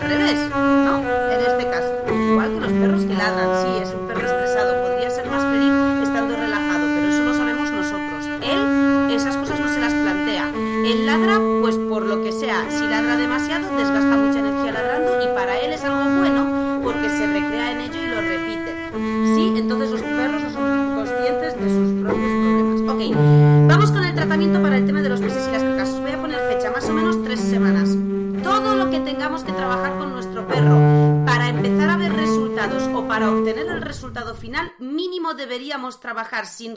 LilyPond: \new Staff \with { instrumentName = "double bass" } { \time 4/4 \tempo 4 = 57 d'8 cis'8 b4 a8 g8 fis4 | b4 cis'4 d'2 | cis'4 d'4 a2 | d'4 cis'4 b4 cis'4 |
d'4 e'4 a4 d'8 cis'8 | b8 g8 a4 d4 g4 | c'4 b8 a8 g4 c'4 | fis4 d4 g8 a8 c'8 a8 | }